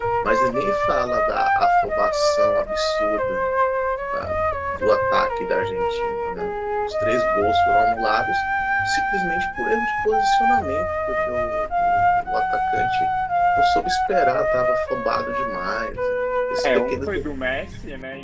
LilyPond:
\new Staff \with { instrumentName = "flute" } { \time 4/4 \tempo 4 = 113 ais'8 c''8 d''4 dis''8 g''8 f''8 dis''8 | d''4 dis''4 c''4. cis''8 | dis''8 cis''8 c''4 ais'2 | gis'4 dis''4 f''4 g''4~ |
g''2 gis''4 g''4 | dis''2 f''4 fis''4~ | fis''4 f''4 fis''8 f''8 dis''4 | cis''2 b'2 | }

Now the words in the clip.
mas ele nem fala da afobação absurda tá? do ataque da Argentina, né? Os três gols foram anulados simplesmente por erro de posicionamento, porque o, o, o atacante não soube esperar, estava afobado demais. Esse é, um foi do Messi, né?